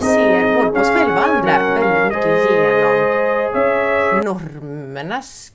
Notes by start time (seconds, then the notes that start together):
0.00 C4 D#4 G#4 D#5
0.72 C#4 F5
1.06 F#5
1.23 G#5
1.41 F#3 A#4 F#5
1.81 F5
2.10 G#3 G#4 C5 D#5
3.52 C#4 C#5 E5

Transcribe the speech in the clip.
ser både på oss själva och andra väldigt mycket genom normernas